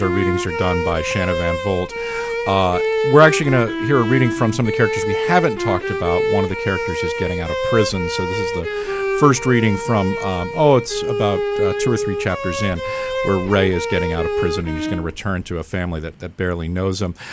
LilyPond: \new Staff \with { instrumentName = "violin" } { \time 4/4 \tempo 4 = 127 f'4 ais'4 c''2 | ais'4.~ ais'16 a'4 g'8 f'8 e'16~ | e'4.~ e'16 a'2 f'16~ | f'16 g'8 a'4 ais'2 c''16~ |
c''8. ais'4. gis'8 g'4 ais'16~ | ais'2. gis'4~ | gis'2 cis''4 c''4~ | c''8 ais'16 gis'16 ais'4 gis'4 dis'4 | }